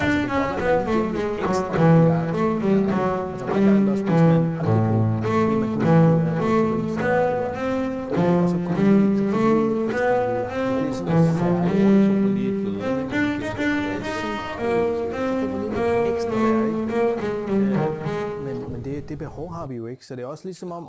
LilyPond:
\new Staff \with { instrumentName = "double bass" } { \time 4/4 \tempo 4 = 103 d'8 cis'8 b8 a8 gis8 fis8 e4 | a8 g8 fis4 g4 e4 | a,4 a4 e4 a4 | b4 c'4 f4 g4 |
a4 b4 c'4 e8 f8 | g2 c'8 d'8 dis'16 d'8. | dis'4 ais4 c'4 ais4 | a4 ais8 gis8 g8 dis8 gis4 | }